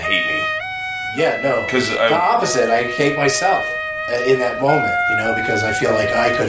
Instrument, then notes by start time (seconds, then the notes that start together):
trumpet
0.02 D#5
0.60 F#5
1.17 E5
2.41 D#5
4.67 F5
5.23 F#5
5.84 D#5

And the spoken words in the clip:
hate me. Yeah, no. Because the opposite. I hate myself uh, in that moment, you know, because I feel like I could